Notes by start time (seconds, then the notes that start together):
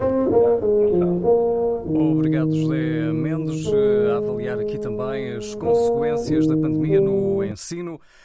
0.00 C4
0.31 A#3
0.60 G#3
0.91 F3
1.24 A#3
1.85 D#3
3.64 G#3
5.64 A#3
6.27 D#3
6.88 G3